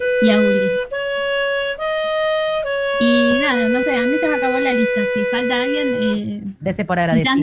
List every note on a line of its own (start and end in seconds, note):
0.00 0.87 B4
0.90 1.78 C#5
1.78 2.64 D#5
2.64 3.51 C#5
3.51 6.16 B4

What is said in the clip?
y a Uli. Y nada, no sé, a mí se me acabó la lista. Si falta alguien, eh, Dese por quizás agradecido.